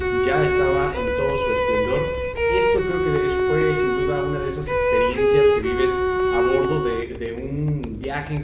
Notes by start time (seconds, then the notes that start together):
0.00 F#4
0.93 B4
2.35 A#4
2.78 F#4
4.66 B4
5.15 G#4
5.63 F#4